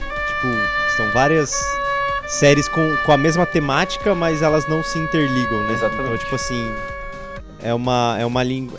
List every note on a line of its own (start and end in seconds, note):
0.00 1.46 D5
1.51 2.22 C#5
2.22 3.70 D5
3.70 7.40 C#5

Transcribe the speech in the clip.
Tipo, são várias séries com, com a mesma temática, mas elas não se interligam, né? Exatamente. Então, tipo assim, é uma, é uma língua...